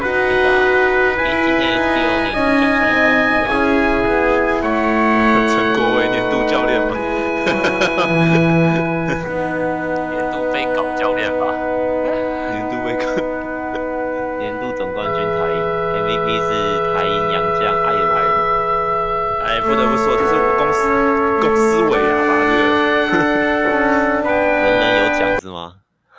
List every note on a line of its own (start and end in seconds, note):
0.00 1.18 D#4
0.00 1.15 F#4
0.00 2.31 B4
0.00 1.17 F#5
1.15 2.30 E4
1.15 1.74 E4
1.15 4.62 G#5
1.74 2.32 D#4
2.32 2.87 C#4
2.32 3.47 D#4
2.32 3.48 D#5
2.87 3.45 C4
3.47 4.05 C#4
3.47 5.78 E4
3.47 4.62 G#4
4.05 4.62 B3
4.62 6.93 A3
4.62 5.78 C#5
4.62 6.92 F#5
5.78 6.93 D#4
5.78 19.66 B4
6.94 7.51 G#3
6.94 9.24 E4
6.94 9.24 G#5
7.51 8.09 F#3
8.09 9.24 E3
9.24 15.00 B3
9.24 15.03 D#4
9.24 15.01 F#5
15.00 19.62 E3
15.00 19.64 G#4
15.00 21.92 E5
19.62 20.19 A3
19.62 23.09 A4
19.62 21.93 C#5
20.21 20.78 B3
20.78 21.36 C#4
21.36 21.92 A3
21.92 23.65 D4
21.92 23.08 D5
21.92 24.22 F#5
23.09 25.39 D4
23.09 24.24 A4
23.68 24.23 C#4
24.23 25.38 B3
24.23 25.39 B4
24.23 25.39 G5